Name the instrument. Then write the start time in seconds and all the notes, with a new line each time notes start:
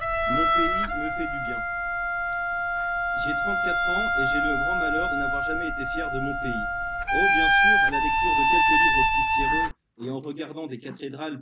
oboe
0.00 E5
0.87 F5
7.07 G5
7.92 A5